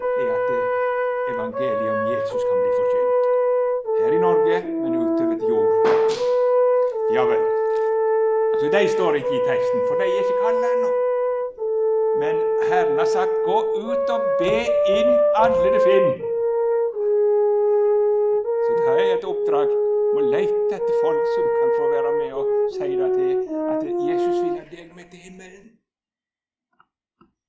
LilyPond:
\new Staff \with { instrumentName = "horn" } { \time 4/4 \tempo 4 = 78 b'2 cis''4 b'4~ | b'4 a'4 e'4 a'4 | b'4 a'2. | b'2. a'4~ |
a'2 cis''4 d''4 | c''4 ais'4 gis'2 | ais'4 gis'2 ais'4~ | ais'4 gis'8 fis'4 dis'8 f'4 | }